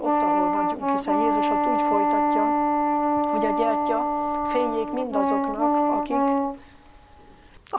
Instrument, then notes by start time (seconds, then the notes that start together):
saxophone
0.00 D4
0.77 C#4
1.02 D4
5.06 C#4
5.56 D4
6.06 C#4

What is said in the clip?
ott, ahol vagyunk, hiszen Jézus ott úgy folytatja, hogy a gyertya fényék mindazoknak, akik a